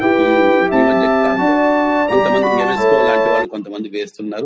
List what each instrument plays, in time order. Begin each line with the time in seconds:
0.00 tuba E4, trombone G4, horn B4, trumpet G5
0.68 tuba C4, horn E5, trumpet A5
1.37 tuba D4, trombone F#4, horn D5
2.08 tuba G3, trombone G4, trumpet A#5
2.42 trombone F#4, trumpet B5
2.59 trumpet A5
2.76 tuba A3, trombone E4, horn C#5